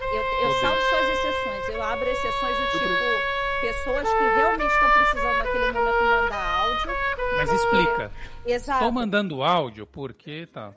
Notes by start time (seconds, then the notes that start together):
0.00 C5
1.73 C#5
4.02 A4
4.58 D5
5.15 C#5
5.44 B4
5.74 A#4
6.31 D#5
6.87 C#5
7.17 B4
7.46 A#4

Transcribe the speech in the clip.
Eu, eu salvo suas exceções. Eu abro exceções do pre- tipo pessoas que realmente estão precisando naquele momento mandar áudio. Mas porque- explica. Exato. Estou mandando áudio porque tá.